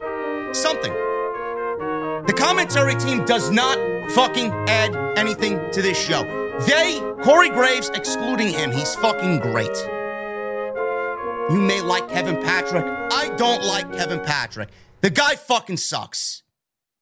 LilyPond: <<
  \new Staff \with { instrumentName = "trumpet" } { \time 4/4 \tempo 4 = 134 dis''2. cis''8 c''8 | cis''4 c''4 ais'2 | dis''2 c''4 f''4 | dis''1 |
f''4. fis''8 gis''4 fis''4 | f''4 e''8 dis''2~ dis''8 | f''4 cis''2 dis''4 | f''4. fis''8 gis''4 fis''4 | }
  \new Staff \with { instrumentName = "horn" } { \time 4/4 ais'4 c''2 ais'4~ | ais'4 a'4 f'2 | ais'4 gis'8 g'8 gis'2 | g'8 gis'8 ais'8 g'8 gis'2~ |
gis'2. ais'8 c''8 | cis''2. c''4~ | c''4 ais'2 gis'4~ | gis'4 ais'4 b'4 ais'4 | }
  \new Staff \with { instrumentName = "trombone" } { \time 4/4 g'2 f'2 | fis'8 dis'8 c'8 cis'16 dis'16 cis'4. c'8 | ais4 dis'2 cis'8 c'8 | ais4 dis'8 cis'8 c'8 cis'8 dis'8 c'8 |
cis'2 dis'4 cis'8 dis'8 | f'8 cis'8 ais'4 gis'2 | f'2. dis'4 | cis'1 | }
  \new Staff \with { instrumentName = "tuba" } { \time 4/4 dis'8 d'8 c'8 ais8 a4 ais4 | dis4 f4 ais,4 ais8 gis8 | g8 f8 dis4 gis,4 cis4 | dis8 f8 g8 dis8 gis8 ais8 c'8 gis8 |
cis'2 c'4 ais4 | gis4 g4 gis2 | a4 ais2 c'4 | cis'8 c'8 ais8 gis8 fis8 f8 fis4 | }
>>